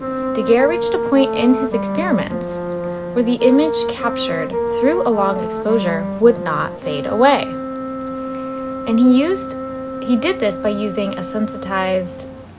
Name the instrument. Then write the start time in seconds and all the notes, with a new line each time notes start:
bassoon
0.00 C4
0.57 A#3
1.13 A3
1.70 G3
2.27 F3
3.38 A#3
3.96 C4
4.50 A#3
5.10 A3
5.66 G3
6.22 F3
6.80 C4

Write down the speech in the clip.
Daguerre reached a point in his experiments where the image captured through a long exposure would not fade away. And he used he did this by using a sensitized